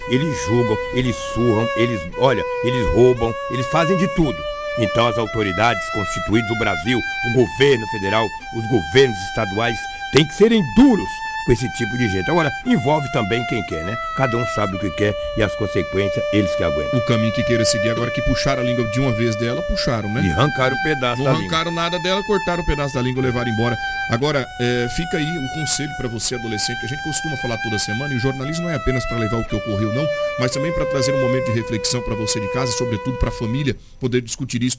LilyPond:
\new Staff \with { instrumentName = "violin" } { \time 4/4 \tempo 4 = 57 b'4 cis''4 b'4 cis''4 | d''4 e''4 f''8 g''8 a''4 | g''2 a''4 g''4 | f''4 e''4 d''2~ |
d''2. g''4 | a''2 g''4 fis''4~ | fis''4 g''2 e''4 | d''4 c''4 b'2 | }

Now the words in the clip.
eles julgam, eles surram, eles, olha, eles roubam, eles fazem de tudo. Então, as autoridades constituídas do Brasil, o governo federal, os governos estaduais, têm que serem duros com esse tipo de gente. Agora, envolve também quem quer, né? Cada um sabe o que quer e as consequências, eles que aguentam. O caminho que queira seguir. Agora que puxaram a língua de uma vez dela, puxaram, né? E arrancaram o pedaço Não da arrancaram língua. nada dela, cortaram o pedaço da língua e levaram embora. Agora, é, fica aí o conselho para você, adolescente, que a gente costuma falar toda semana, e o jornalismo não é apenas para levar o que ocorreu, não, mas também para trazer um momento de reflexão para você de casa, sobretudo para a família, poder discutir isso